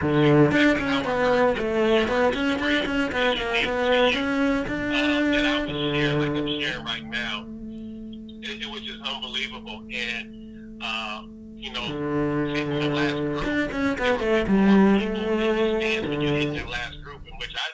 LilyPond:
\new Staff \with { instrumentName = "cello" } { \time 4/4 \tempo 4 = 116 d4 d'8 cis'8 b4 a4 | b8 cis'8 d'8 cis'8 b8 ais8 b4 | cis'4 d'2 d4~ | d4 a2.~ |
a1~ | a2. d4~ | d2 d'8 cis'8 b8 a8 | g4 a2 d4 | }